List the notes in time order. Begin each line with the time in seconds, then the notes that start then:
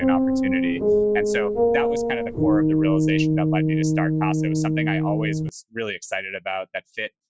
0.00 C4
0.80 G#3
1.55 A#3
2.37 D#3